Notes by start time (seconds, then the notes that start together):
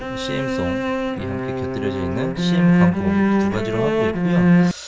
0.00 C4
1.18 C3
2.36 F3
2.93 G3
3.55 A3
4.13 F3